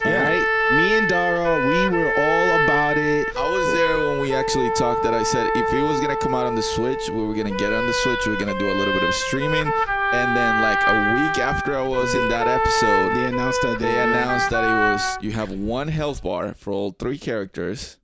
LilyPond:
\new Staff \with { instrumentName = "oboe" } { \time 4/4 \tempo 4 = 126 a'2. b'4 | a'2. b'4~ | b'4 a'2.~ | a'2.~ a'8. b'16~ |
b'4.~ b'16 c''2 b'16~ | b'16 a'8 g'2.~ g'16~ | g'4 b'4 a'2 | b'4 a'4 g'8 fis'4. | }